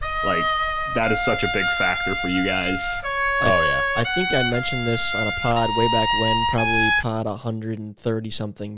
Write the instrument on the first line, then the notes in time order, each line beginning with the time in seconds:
oboe
0.01 D#5
1.02 F5
3.03 C#5
4.04 F#5
4.53 F5
5.55 A#5
6.57 G#5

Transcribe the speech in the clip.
Like that is such a big factor for you guys. I- oh yeah. I think I mentioned this on a pod way back when, probably pod 130 something,